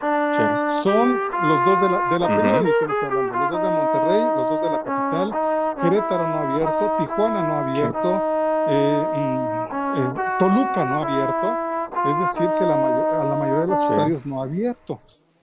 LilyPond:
\new Staff \with { instrumentName = "trombone" } { \time 4/4 \tempo 4 = 136 d'2 g'4 f'4~ | f'4 dis'4 ais'8 gis'8 g'8 f'8 | dis'2. cis'4 | dis'4 cis'8 e'4. dis'4 |
e'2 dis'2~ | dis'2 cis'4 fis'4~ | fis'4 e'2 f'4 | dis'2. d'4 | }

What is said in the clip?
Sí. Son los dos de la, de la primera división, estoy hablando, los dos de Monterrey, los dos de la capital, Querétaro no ha abierto, Tijuana no ha abierto, eh, mm, eh, Toluca no ha abierto, es decir, que la a la mayoría de los estadios no ha abierto.